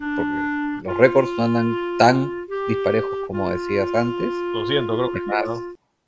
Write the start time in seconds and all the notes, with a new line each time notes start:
0.00 D4
0.85 F4
2.48 G4
3.30 F4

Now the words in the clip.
porque los récords no andan tan disparejos como decías antes. Lo siento, creo que ¿no?